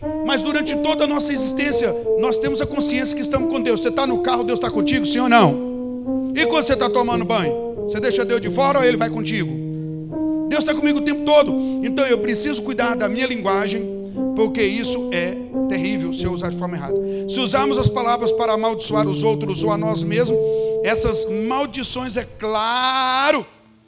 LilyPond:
\new Staff \with { instrumentName = "tuba" } { \time 4/4 \tempo 4 = 89 dis'4 d'4 c'8 ais8 a4 | d'4 e'4 f'4 d'4 | b4 c'8 ais8 gis8 f8 ais8 gis8 | g8 f8 dis2 dis'4 |
d'4 c'4 gis4 b4 | g4 c'4 b4 c'4 | f4 g4 gis4 a4 | d4 e4 a2 | }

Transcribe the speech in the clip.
Mas durante toda a nossa existência, nós temos a consciência que estamos com Deus. Você está no carro, Deus está contigo, sim ou não? E quando você está tomando banho? Você deixa Deus de fora ou Ele vai contigo? Deus está comigo o tempo todo. Então eu preciso cuidar da minha linguagem, porque isso é terrível se eu usar de forma errada. Se usarmos as palavras para amaldiçoar os outros ou a nós mesmos, essas maldições, é claro,